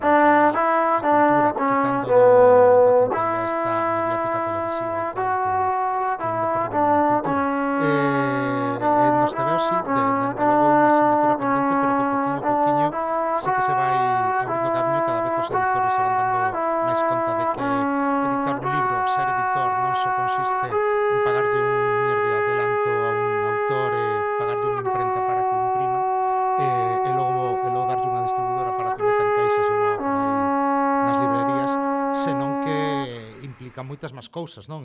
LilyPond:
\new Staff \with { instrumentName = "trombone" } { \time 4/4 \tempo 4 = 58 d'8 e'8 d'8 cis'8 b4 e'4~ | e'4 fis'4 e'8 d'8 cis'4~ | cis'8 d'8 e'8 cis'8 d'4 cis'4 | d'8 e'8 fis'4 e'4 fis'4 |
e'4 cis'4 fis'2 | gis'1 | fis'1 | gis'4 cis'2. | }